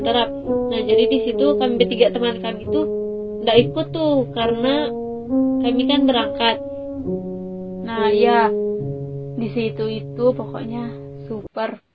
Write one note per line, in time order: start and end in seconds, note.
0.00 0.44 C#4
0.46 0.88 B3
0.88 1.32 A3
1.32 1.76 G#3
1.76 2.64 F#3
2.65 3.53 G#3
3.57 4.41 C#3
4.41 5.29 A#3
5.29 6.15 C4
6.15 7.03 C#4
7.05 7.94 F#3
7.94 8.79 G#3
8.79 11.44 C#3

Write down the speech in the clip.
terap. Nah jadi di situ kami bertiga teman kami tuh nggak ikut tuh karena kami kan berangkat. Nah ya di situ itu pokoknya super